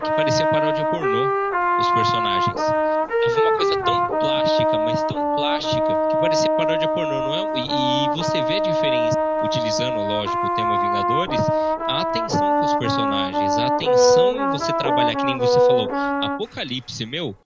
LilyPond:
\new Staff \with { instrumentName = "trombone" } { \time 4/4 \tempo 4 = 117 dis'2 g'4 f'4~ | f'4 dis'4 ais'8 a'8 g'8 f'8 | dis'2 d'4 dis'4~ | dis'2. d'4 |
dis'1 | f'2 dis'4 e'4 | d'4 cis'4 d'4 b4 | cis'8 e'8 d'8 cis'8 b4 cis'4 | }